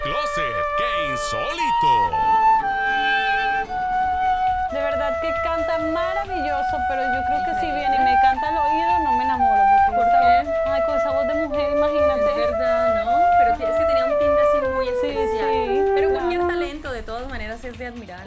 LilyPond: \new Staff \with { instrumentName = "flute" } { \time 4/4 \tempo 4 = 115 d''2. ais''4 | a''4 g''2 fis''4~ | fis''4 e''2. | fis''2. g''4 |
a''2 g''4 f''4 | e''2 d''2 | e''4 f''4 e''4 d''4 | c''8 b'8 a'4 g'4 f'4 | }